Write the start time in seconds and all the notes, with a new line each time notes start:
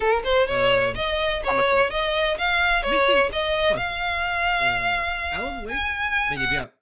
0.00 A#4
0.23 C5
0.47 C#5
0.95 D#5
1.44 C#5
1.90 D#5
2.38 F5
2.82 C#5
3.32 D#5
3.76 F5
5.68 G#5
6.36 F#5